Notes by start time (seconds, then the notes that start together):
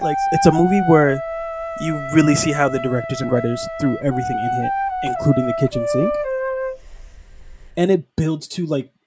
0.00 G5
0.53 F#5
1.04 E5
4.08 F#5
4.62 G5
4.89 F#5
5.15 E5
5.71 D5
6.23 C5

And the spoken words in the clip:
Like it's a movie where you really see how the directors and writers threw everything in it, including the kitchen sink, and it builds to like